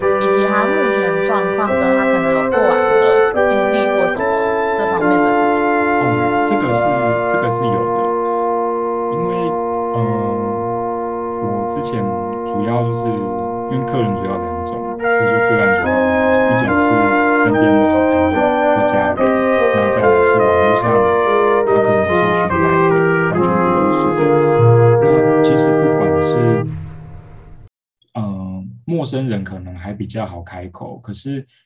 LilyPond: <<
  \new Staff \with { instrumentName = "trumpet" } { \time 4/4 \tempo 4 = 72 d''2 e''4 fis''4 | g''4 a''4 f''2~ | f''4 ais''2.~ | ais''1~ |
ais''2 f''4 gis''4 | f''4 g''2 dis''4 | f''8 dis''8 d''4 dis''4 c''8 ais'8 | gis'2 g'2 | }
  \new Staff \with { instrumentName = "horn" } { \time 4/4 b'2 c''2 | d''4 a'2. | d''4 cis''2.~ | cis''1~ |
cis''2. c''4 | ais'4. c''8 d''4 c''4~ | c''4 ais'4. gis'8 g'4 | f'2 dis'2 | }
  \new Staff \with { instrumentName = "trombone" } { \time 4/4 g'2. a'4 | g'4 e'4 f'2~ | f'1~ | f'1~ |
f'2 ais'4 dis'4 | f'4 dis'4 d'4 g'4 | f'2 dis'8 f'8 g'4 | c'4 ais2. | }
  \new Staff \with { instrumentName = "tuba" } { \time 4/4 g2 c'4 b8 a8 | b4 cis'4 d'2 | ais1~ | ais1~ |
ais2. c'4 | d'4 dis'4 b4 c'8 ais8 | a4 ais8 gis8 g8 f8 e4 | f8 dis8 d8 ais,8 dis2 | }
>>